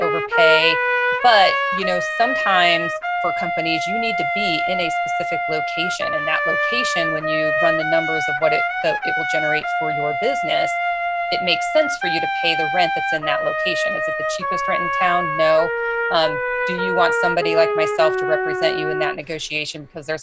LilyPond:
\new Staff \with { instrumentName = "trumpet" } { \time 4/4 \tempo 4 = 100 gis'8 ais'8 b'4 cis''4 dis''4~ | dis''4 f''2.~ | f''2 d''2 | dis''4 fis''4 f''8 fis''16 gis''16 fis''4 |
f''1 | g''2 dis''2 | cis''2 ais'4 b'4 | ais'4 gis'4 fis'2 | }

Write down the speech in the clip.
overpay, but you know, sometimes for companies you need to be in a specific location and that location when you run the numbers of what it the, it will generate for your business it makes sense for you to pay the rent that's in that location is it the cheapest rent in town no um, do you want somebody like myself to represent you in that negotiation? Because there's